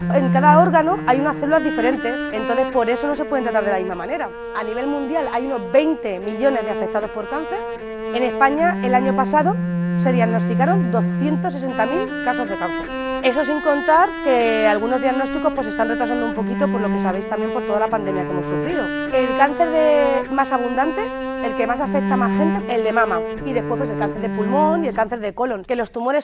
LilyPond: \new Staff \with { instrumentName = "cello" } { \time 4/4 \tempo 4 = 77 f4 dis4 dis'8 d'8 c'8 ais8 | a4 ais2. | a4 ais4 a4 g4 | f2. c'8 d'8 |
e'8 c'8 f'4 e'8 d'8 cis'4 | d'4 g4 a4 d4 | d'8 c'8 b4 c'2 | g4 a4 d4 g4 | }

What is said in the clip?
En cada órgano hay unas células diferentes, entonces por eso no se pueden tratar de la misma manera. A nivel mundial hay unos 20 millones de afectados por cáncer. En España el año pasado se diagnosticaron 260.000 casos de cáncer. Eso sin contar que algunos diagnósticos pues están retrasando un poquito por lo que sabéis también por toda la pandemia que hemos sufrido. El cáncer de más abundante el que más afecta a más gente, el de mama. Y después pues el cáncer de pulmón y el cáncer de colon, que los tumores